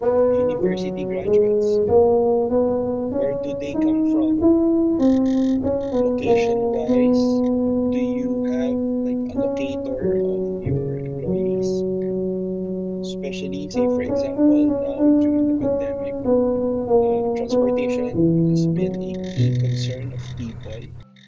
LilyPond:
\new Staff \with { instrumentName = "tuba" } { \time 4/4 \tempo 4 = 96 b4 fis4 gis4 ais4 | b4 cis'4 dis'4 e'4 | c'4 cis'8 b8 ais4 b4~ | b2. cis'4 |
fis4 cis4 fis2~ | fis2 b8 cis'8 d'8 cis'8 | d'4 cis'4 b4 ais4 | b4 e4 fis4 b,4 | }